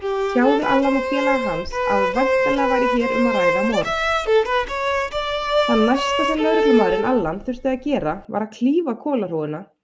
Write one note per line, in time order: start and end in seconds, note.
0.00 0.42 G4
0.42 0.62 A4
0.62 0.82 B4
0.82 1.67 C5
1.71 2.14 B4
2.14 2.56 C5
2.56 2.99 B4
2.99 3.72 C5
3.72 3.83 D5
3.84 4.26 E5
4.26 4.45 A4
4.45 4.66 B4
4.68 5.10 C#5
5.11 5.94 D5
5.94 6.36 C#5
6.38 7.23 A4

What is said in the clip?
tjáðu Allan og félaga hans að væntanlega væri hér um að ræða morð. Það næsta sem lögreglumaðurinn Allan þurfti að gera var að klífa kólarhúfuna